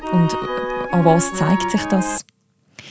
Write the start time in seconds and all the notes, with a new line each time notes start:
0.00 D#4 F#4 D#5 A#5
0.45 B3 G#5
0.88 C#4 F4 C#5
1.31 F#3 F#4 A#5
1.55 F4
1.72 G#3 D#4 G#5
1.96 C5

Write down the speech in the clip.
Und an was zeigt sich das?